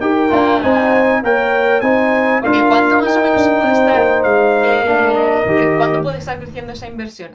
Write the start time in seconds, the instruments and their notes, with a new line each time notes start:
0.00 tuba D#4, trombone G4, horn A#4, trumpet G5
0.29 tuba D4, trombone F4
0.61 tuba C4, trombone D#4, horn C5, trumpet G#5
1.22 tuba A#3, trombone A#4, horn C#5, trumpet G5
1.80 tuba C4, trombone D#4, horn C5, trumpet G#5
2.43 tuba D4, trombone F4, horn A#4, trumpet F5
3.02 tuba D#4, trombone D#4, trumpet G5
3.35 tuba D4
3.62 tuba C4, horn C5
3.95 tuba A#3
4.22 tuba G#3, trumpet F5
4.82 tuba A#3, trombone D4, horn A#4
5.14 trumpet D#5
5.45 tuba D#3, trombone G4